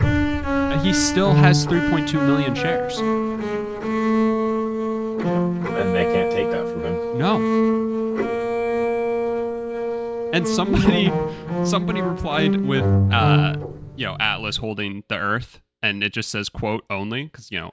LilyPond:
\new Staff \with { instrumentName = "double bass" } { \time 4/4 \tempo 4 = 141 d'4 cis'4 d'4 d4 | d'4 cis'4 b4 a4 | gis4 a2.~ | a16 f4 ais2~ ais8.~ |
ais4~ ais16 a2 ais8.~ | ais1~ | ais8 a8 g8 f8 dis4 f4 | fis4 g4 g,4 d4 | }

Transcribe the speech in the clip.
He still has 3.2 million shares. Yep. And they can't take that from him. No. And somebody somebody replied with uh you know Atlas holding the earth and it just says quote only cuz you know